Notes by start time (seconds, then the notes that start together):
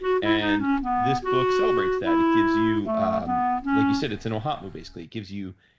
0.00 F#4
0.21 E4
0.39 D#4
0.59 C#4
0.81 B3
1.22 F#4
2.02 E4
2.82 A3
3.23 B3
3.62 C#4